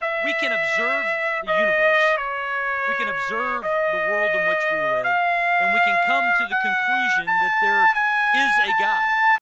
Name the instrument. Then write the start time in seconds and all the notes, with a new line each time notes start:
trumpet
0.01 E5
1.47 D#5
2.17 C#5
3.62 D#5
5.03 F5
6.50 F#5
7.26 A5
7.94 G#5
8.67 A5